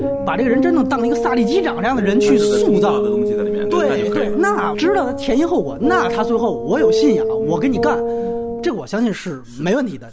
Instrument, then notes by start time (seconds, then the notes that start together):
tuba
0.00 C#4
0.49 C4
0.95 A#3
1.96 G#3
4.82 C#4
5.83 A#3
6.77 A3
7.74 A#3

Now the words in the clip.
把这个人真正当了一个萨利机长这样的人去塑造的东西在里面，对对，那知道他前因后果，那他最后我有信仰，我跟你干。这个我相信是没问题的。